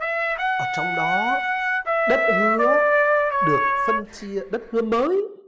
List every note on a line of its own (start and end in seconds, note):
0.00 0.37 E5
0.38 1.84 F#5
1.85 2.58 E5
2.58 3.30 D5
3.30 4.03 C#5